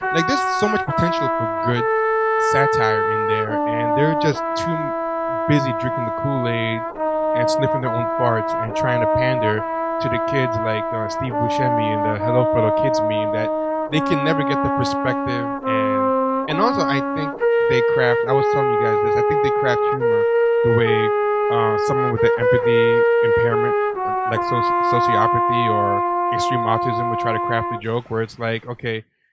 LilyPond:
\new Staff \with { instrumentName = "trombone" } { \time 4/4 \tempo 4 = 69 fis'4 e'4 a'2 | d'4 e'2. | dis'4 e'4 dis'4 e'4~ | e'4 d'4 dis'2 |
cis'2 c'4 cis'4 | ais'4 gis'2 ais'4 | gis'4. ais'16 b'16 ais'4 gis'8 fis'8 | f'1 | }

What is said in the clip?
Like there's so much potential for good satire in there, and they're just too busy drinking the Kool Aid and sniffing their own farts and trying to pander to the kids like uh, Steve Buscemi in the Hello Fellow Kids meme that they can never get the perspective and and also I think they craft. I was telling you guys this. I think they craft humor the way uh, someone with an empathy impairment, like soci- sociopathy or extreme autism, would try to craft a joke where it's like, okay,